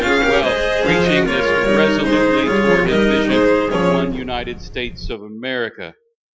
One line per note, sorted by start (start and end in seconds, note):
0.00 0.42 C#4
0.00 0.20 F4
0.00 0.22 G#4
0.00 0.42 F5
0.22 0.43 G4
0.22 0.42 A#4
0.42 0.83 G#3
0.42 1.05 G#4
0.42 1.24 C5
0.42 0.84 D#5
0.85 1.25 F3
0.85 1.03 F5
1.03 1.25 F#4
1.03 1.24 D#5
1.24 1.44 A#3
1.24 1.66 F4
1.24 2.06 A#4
1.24 2.04 C#5
1.44 1.62 G#3
1.62 2.03 G3
1.62 2.46 D#4
2.04 2.47 G#3
2.04 2.86 G#4
2.04 2.45 C5
2.46 2.67 G3
2.46 2.86 F4
2.46 2.87 C#5
2.67 2.87 F3
2.86 3.29 G3
2.86 3.69 D#4
2.86 3.27 A#4
2.86 3.29 D#5
3.29 3.72 G#3
3.29 4.12 G#4
3.29 3.70 C5
3.70 4.12 F3
3.70 4.11 C#4
3.70 4.12 C#5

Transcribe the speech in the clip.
as well, reaching this resolutely toward his vision of one United States of America.